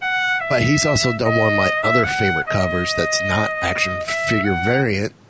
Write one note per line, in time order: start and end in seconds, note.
0.01 0.40 F#5
0.40 1.21 E5
1.24 1.83 D#5
1.83 2.03 E5
2.03 2.44 F#5
2.46 4.06 D#5
4.06 4.44 E5
4.44 4.84 F#5